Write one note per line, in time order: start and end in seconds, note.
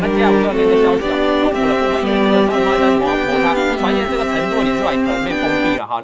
0.00 0.49 G3
0.00 0.49 D4
0.00 0.50 G4
0.00 0.52 A#4
0.49 0.99 A3
0.49 1.00 C4
0.49 0.99 F#4
0.49 1.01 A4
0.99 1.51 B3
0.99 1.54 D4
0.99 5.78 G4
0.99 1.51 D5
1.52 2.01 C4
1.52 1.99 C4
1.52 2.05 E5
1.99 2.51 G3
1.99 2.50 B3
1.99 2.50 D5
2.50 3.01 C4
2.50 3.02 C4
2.50 3.00 E5
3.03 3.78 B3
3.03 3.28 D4
3.03 3.55 G5
3.29 3.54 C4
3.55 3.78 D4
3.55 3.77 F5
3.77 4.04 G3
3.77 4.03 B3
3.77 5.03 E5
4.06 5.29 C4
4.06 5.28 C4
5.05 5.29 F5
5.28 5.78 B3
5.28 5.78 D4
5.28 5.78 G5